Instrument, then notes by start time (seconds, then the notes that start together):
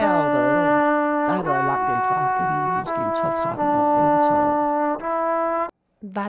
trombone
0.00 D4
1.45 F#4
2.85 E4
3.56 D4
4.99 E4